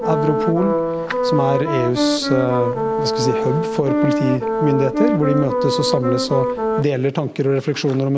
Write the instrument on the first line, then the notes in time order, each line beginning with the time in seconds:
bassoon
0.00 A3
0.53 E3
1.09 B3
1.63 E4
1.94 D4
2.20 C#4
2.47 B3
2.73 A3
3.85 D4
4.39 A3
4.92 D4
5.20 C4
5.47 B3
6.00 C4
6.28 B3
6.56 A3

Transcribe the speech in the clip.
Europol, som er EUs eh, si, hub for politimyndigheter, hvor de møtes og samles og deler tanker og refleksjoner og